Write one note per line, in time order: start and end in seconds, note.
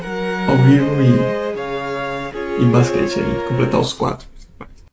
0.00 0.79 F#3
0.00 0.77 A#4
0.00 0.78 F#5
0.77 1.55 G#3
0.77 2.33 G#4
0.77 1.54 C5
0.77 1.56 D#5
1.55 2.32 C#3
1.55 2.32 C#5
1.55 2.33 F5
2.32 2.72 C#4
2.32 3.87 F4
2.32 3.09 G#4
2.32 3.88 C#5
2.73 3.11 C4
3.09 3.49 A#3
3.09 3.86 A#4
3.49 3.88 C4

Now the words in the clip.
ao vivo e, e basquete aí, completar os quatro principais